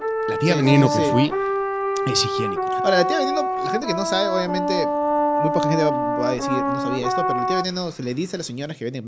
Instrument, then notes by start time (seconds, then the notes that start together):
trombone
0.00 A4
0.64 D4
1.31 G4
2.56 F#4
3.82 E4
4.45 D4
6.38 C#4
7.03 F#4